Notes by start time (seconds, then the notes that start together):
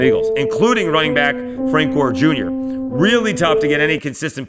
0.00 A3
1.03 B3
1.57 C4
2.90 B3
3.46 A3